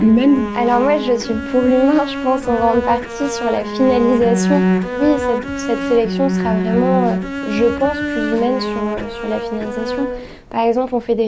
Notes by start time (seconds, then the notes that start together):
0.00 G#3
1.23 C#4
2.42 B3
3.04 A#3
3.61 G#3
4.24 F#3
4.82 B3
5.42 C#4
6.03 F#3
7.22 C#4
7.80 D4
8.37 G#3
9.00 A#3
9.63 B3